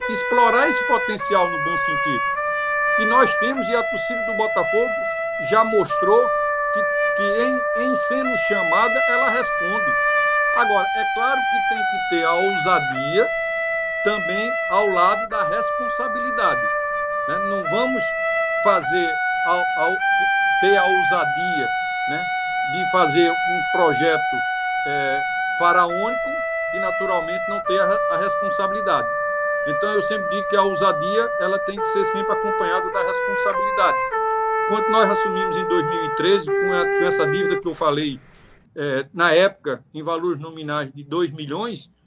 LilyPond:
\new Staff \with { instrumentName = "trumpet" } { \time 4/4 \tempo 4 = 51 b'4 cis''4 d''4 e''4~ | e''4 d''2 e''4 | d''4 g''4 fis''4 e''4~ | e''4 d''2 e''4 |
fis''4 g''4 fis''2~ | fis''2 e''4. d''8~ | d''2. a'4 | b'8 c''8 a'2 g'4 | }